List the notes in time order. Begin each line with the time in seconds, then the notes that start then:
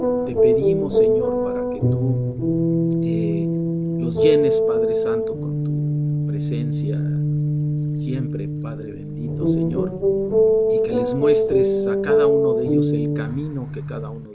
0.00 B3
0.35 A3
0.60 G3
0.92 A3
1.20 B3
1.81 B2
2.38 E3
4.15 A3
5.32 D3
9.41 E3
9.74 F#3
10.01 G3
10.30 A3
10.92 B3
11.19 A3
11.50 G3
12.06 A3
12.66 D3